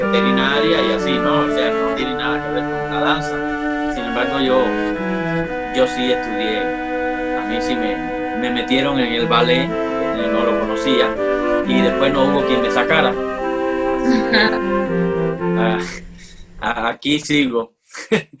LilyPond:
<<
  \new Staff \with { instrumentName = "flute" } { \time 4/4 \tempo 4 = 121 d''4 cis''4 d''4 e''4 | fis''1~ | fis''2 gis''4 fis''4~ | fis''1~ |
fis''2~ fis''8 gis''4 e''8~ | e''8 d''4 c''4 d''4 e''8~ | e''8 d''2 dis''8 g'4~ | g'4 c''4 ais'4 a'4 | }
  \new Staff \with { instrumentName = "clarinet" } { \time 4/4 ais'4 a'2.~ | a'1 | cis''4 b'2.~ | b'1~ |
b'2.~ b'8 a'8~ | a'8 b'4 a'4 g'8 f'8 e'8 | fis'8 g'2~ g'8 e'4~ | e'4 f'4 g'4 f'4 | }
  \new Staff \with { instrumentName = "cello" } { \time 4/4 g'8 f'8 e'4 d'4. cis'8 | d'1 | cis'4 dis'4 e'4 dis'4~ | dis'1~ |
dis'2~ dis'8 e'4.~ | e'2~ e'8 d'4 g8 | a8 b8 c'8 d'8 b8 c'4.~ | c'1 | }
  \new Staff \with { instrumentName = "cello" } { \time 4/4 g4 a8 g8 fis8 d8 a4 | d2. d'4 | ais4 gis4 fis8 e8 b4~ | b1~ |
b2~ b8 e4 c'8~ | c'8 gis4 a4 b4 c'8~ | c'8 g8 a8 b8 g8 c'4.~ | c'8 ais8 a8 g8 f8 e8 f4 | }
>>